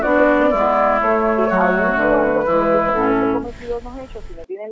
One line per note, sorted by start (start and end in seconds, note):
0.00 0.53 B3
0.00 0.52 D4
0.00 0.49 F#4
0.00 0.99 D5
0.50 1.01 G#3
0.50 1.00 B3
0.50 1.47 E4
1.00 2.46 A3
1.00 1.50 A3
1.00 1.98 C#5
1.49 1.96 F#3
1.49 2.45 F#4
1.96 2.45 D3
1.96 2.92 B4
2.45 2.95 E3
2.45 2.96 G#3
2.45 3.42 E4
2.92 3.43 A2
2.92 3.44 C#4
2.92 3.41 A4